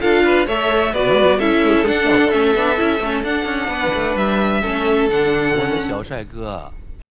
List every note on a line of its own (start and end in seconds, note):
0.00 0.46 D4
0.00 0.47 F4
0.00 0.23 A4
0.00 0.46 F5
0.24 0.47 B4
0.46 0.92 A3
0.46 0.94 A4
0.46 0.93 C#5
0.46 0.94 E5
0.92 1.39 B3
0.92 1.40 F#4
0.92 1.38 B4
0.92 1.39 D5
1.38 1.85 C#4
1.38 1.85 E4
1.38 3.69 A4
1.38 1.85 E5
1.85 2.31 D4
1.85 2.33 D4
1.85 2.30 F#5
2.30 2.55 A3
2.30 2.54 C#4
2.30 3.22 E5
2.55 2.78 B3
2.55 2.76 D4
2.76 2.99 C#4
2.76 2.99 E4
2.99 3.22 A3
2.99 3.25 C#4
3.23 3.45 D4
3.23 4.63 D4
3.23 4.16 F#5
3.45 3.67 C#4
3.67 3.91 B3
3.67 4.61 B4
3.94 4.15 A3
4.15 4.61 G3
4.15 5.09 E5
4.61 5.09 A3
4.61 5.10 C#4
4.61 5.99 A4
5.09 6.01 D3
5.09 5.54 D4
5.09 6.02 F#5
5.54 6.00 C#4